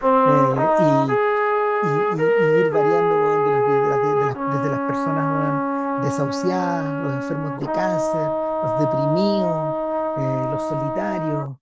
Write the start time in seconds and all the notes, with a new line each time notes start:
0.01 C4
0.57 D#4
1.08 G#4
2.18 A#4
2.71 G#4
4.34 C#4
7.65 D#4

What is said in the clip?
y, y, ir variando de los, de, las, desde las personas desahuciadas, los enfermos de cáncer, los deprimidos, eh, los solitarios.